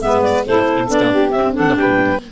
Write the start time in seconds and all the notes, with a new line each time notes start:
0.00 G#3 B3 B4 E5
0.22 D5
0.45 A3 E4 A4 C5
0.87 B3 D4 D5
1.09 G4
1.30 C4 E5
1.53 D4 A4 F#5
1.76 G3 B4 G5